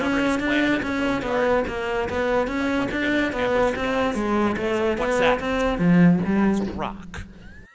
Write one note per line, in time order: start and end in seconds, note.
0.00 0.39 C#4
0.39 0.81 D4
0.82 1.22 C#4
1.22 1.63 B3
1.67 2.09 A#3
2.09 2.47 B3
2.47 2.88 C#4
2.91 3.32 D4
3.32 3.73 B3
3.75 4.14 C4
4.14 4.56 G#3
4.56 4.97 A3
4.97 5.39 B3
5.39 5.78 C4
5.78 6.19 F3
6.25 6.66 G3